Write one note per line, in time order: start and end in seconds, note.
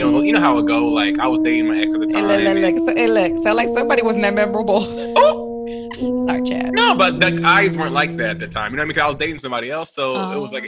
0.00 1.18 D4
1.18 2.38 D#4
2.38 3.57 E4
3.57 5.97 A#3
5.99 7.15 B3
7.15 8.35 E3